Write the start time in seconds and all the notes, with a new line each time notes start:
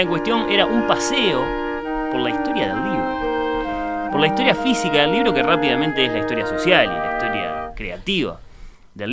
0.00 D4 F4 A#4 G#5
1.81 D#4 G5
2.27 D4
2.70 C4 C5
3.19 A#3
3.63 G#3 F5
4.08 G3 A#4 G5
4.54 G#3 F5
5.01 A#3 D4
5.48 G#4
5.91 D#3 D#4 D#5
6.39 F4
6.83 A#3 G4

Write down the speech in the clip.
en cuestión era un paseo por la historia del libro. Por la historia física del libro, que rápidamente es la historia social y la historia creativa del